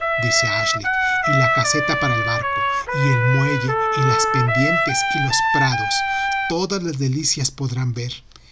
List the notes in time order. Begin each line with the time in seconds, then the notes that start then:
0.00 E5
0.83 F#5
1.23 E5
1.63 D5
2.42 C#5
2.87 B4
3.68 A4
4.47 E5
4.88 G5
5.29 A5
5.71 G5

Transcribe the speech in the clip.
dice Ashley, y la caseta para el barco, y el muelle, y las pendientes, y los prados, todas las delicias podrán ver.